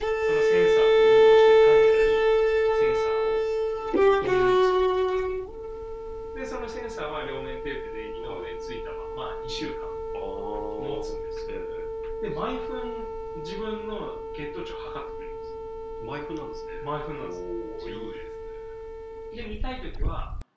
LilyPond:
\new Staff \with { instrumentName = "violin" } { \time 4/4 \tempo 4 = 99 a'1~ | a'2~ a'8 g'8 fis'4~ | fis'4 a'2.~ | a'1~ |
a'1~ | a'1~ | a'1~ | a'1 | }